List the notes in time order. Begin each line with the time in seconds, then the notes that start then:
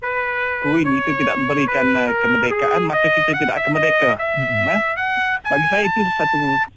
0.02 B4
0.84 C#5
1.67 B4
2.07 A#4
2.50 G#4
2.92 D#5
3.33 F#5
3.56 E5
3.74 D#5
4.18 E5
4.96 F#5
5.44 G#5
5.84 A5